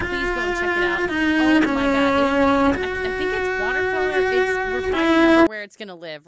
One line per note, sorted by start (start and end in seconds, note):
0.00 1.08 F4
1.08 1.63 D#4
1.64 2.73 C#4
2.74 4.92 F#4
4.92 5.47 E4